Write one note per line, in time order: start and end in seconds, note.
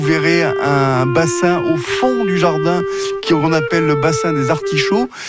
0.00 0.92 G4
0.92 1.84 F4
1.85 3.23 G4
3.23 3.46 A4
3.47 3.69 A#4
3.69 4.60 A4
4.60 5.06 G4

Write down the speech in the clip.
verrez un bassin au fond du jardin qu'on appelle le bassin des artichauts,